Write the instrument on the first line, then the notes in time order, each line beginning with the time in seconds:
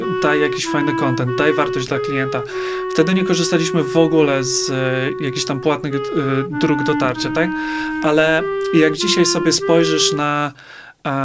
clarinet
0.00 F#4
0.62 E4
1.23 F#4
1.88 G#4
2.48 F#4
5.88 G#4
6.49 D4
7.11 D#4
8.36 G4
8.97 F4
9.58 G4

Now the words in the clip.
Daj jakiś fajny content, daj wartość dla klienta. Wtedy nie korzystaliśmy w ogóle z e, jakichś tam płatnych e, dróg dotarcia, tak? Ale jak dzisiaj sobie spojrzysz na